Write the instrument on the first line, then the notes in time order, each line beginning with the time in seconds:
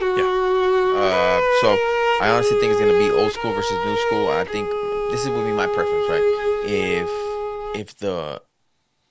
violin
0.00 F#4
1.11 B4
1.66 A#4
2.23 G#4
3.34 A#4
4.47 G#4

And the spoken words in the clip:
Yeah. Uh, so I honestly think it's gonna be old school versus new school. I think this is would be my preference, right? If if the